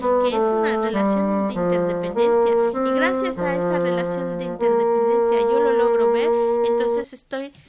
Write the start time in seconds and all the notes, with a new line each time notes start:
0.00 B3
0.30 A3
0.92 G3
1.54 F3
2.14 A#3
2.72 C4
3.36 F3
4.58 A#3